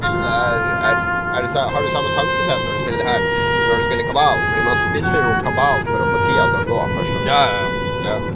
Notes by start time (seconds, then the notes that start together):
0.01 F4
1.67 C5
2.90 A#4
4.16 G#4
5.02 F#4
5.43 G#4
5.85 A#4
6.66 B4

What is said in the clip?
spiller det her, det, har du samme tankesett når du spiller det her som når du spiller kabal? Fordi man spiller jo kabal for å få tida til å gå, først og fremst. Ja, ja, ja. Ja.